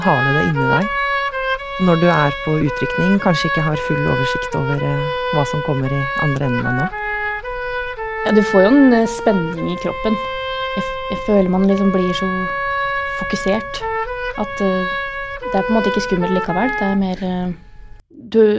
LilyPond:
\new Staff \with { instrumentName = "oboe" } { \time 4/4 \tempo 4 = 113 gis'4 ais'8 cis''4 c''8 cis''4~ | cis''4 b'4 cis''4 b'4~ | b'8 ais'8 b'2 cis''4 | b'8 fis'8 gis'4 b'4 a'4~ |
a'4 ais'4 c''2~ | c''2 cis''2~ | cis''2 a'8 b'8 cis''4~ | cis''4 b'4. a'8 gis'4 | }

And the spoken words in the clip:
har du det inni deg? Når du er på utrykning, kanskje ikke har full oversikt over eh, hva som kommer i andre enden ennå? Ja, du får jo en eh, spenning i kroppen. Jeg, jeg føler man liksom blir så fokusert at uh, det er på en måte ikke skummelt likevel. Det er mer du,